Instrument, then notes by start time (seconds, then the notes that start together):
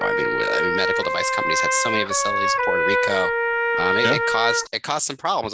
trumpet
0.00 A#4
1.02 C5
2.09 C#5
2.58 B4
3.09 A#4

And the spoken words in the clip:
I mean, I mean, medical device companies had so many facilities in Puerto Rico. Um, it, yeah. it, caused it caused some problems.